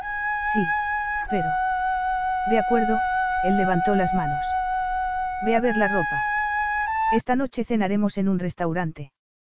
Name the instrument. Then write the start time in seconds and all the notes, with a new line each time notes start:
flute
0.00 G#5
1.26 F#5
5.63 G#5
6.86 A5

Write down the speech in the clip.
Sí, pero... De acuerdo, él levantó las manos. Ve a ver la ropa. Esta noche cenaremos en un restaurante.